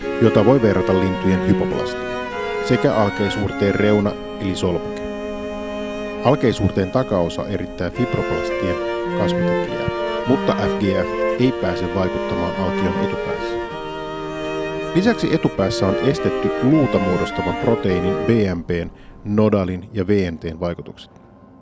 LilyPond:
<<
  \new Staff \with { instrumentName = "violin" } { \time 4/4 \tempo 4 = 104 cis''2. dis''4 | f''4 fis''4 f''4 dis''4~ | dis''1~ | dis''4.~ dis''16 f''4 d''4 c''16~ |
c''8. d''4 dis''4 c''4 d''16~ | d''2.~ d''8. dis''16~ | dis''2. d''4 | dis''4 f''2 dis''4 | }
  \new Staff \with { instrumentName = "violin" } { \time 4/4 gis'4 ais'2 b'4~ | b'4 ais'4 gis'2~ | gis'1~ | gis'4.~ gis'16 c''4. ais'8.~ |
ais'16 a'8 ais'2 c''4 ais'16~ | ais'1~ | ais'2.~ ais'8 gis'8 | g'4 c''4 ais'8 gis'8 g'4 | }
  \new Staff \with { instrumentName = "viola" } { \time 4/4 f'2 fis'2 | gis'4 cis'2 c'4~ | c'1~ | c'4.~ c'16 f'2~ f'16~ |
f'4.~ f'16 g'4 f'4~ f'16~ | f'4.~ f'16 g'4 gis'8 f'8 g'16~ | g'2. f'4 | dis'2 d'4 ais4 | }
  \new Staff \with { instrumentName = "cello" } { \time 4/4 cis'4 ais4 fis4 b4 | ais8 gis8 ais8 c'8 cis'4 gis4~ | gis1~ | gis4.~ gis16 a4 ais4 f16~ |
f8. ais8 a8 g4 a4 ais16~ | ais8. gis4 g4 ais4 dis16~ | dis2. ais4 | c'8 ais8 gis4 ais4 dis4 | }
>>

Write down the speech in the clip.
jota voi verrata lintujen hypoplastiin, sekä alkeisuurteen reuna eli solmuke. Alkeisuurteen takaosa erittää fibroplastien kasvutekijää, mutta FGF ei pääse vaikuttamaan alkion etupäässä. Lisäksi etupäässä on estetty luuta muodostavan proteiinin BMPn, nodalin ja VNTn vaikutukset.